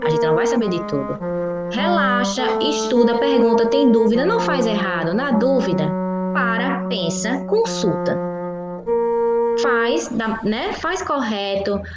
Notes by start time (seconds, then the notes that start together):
0.00 A#3
0.59 G#3
1.19 F3
1.76 G3
2.36 A3
2.93 A#3
4.12 F3
5.29 F#3
7.64 F3
8.85 A#3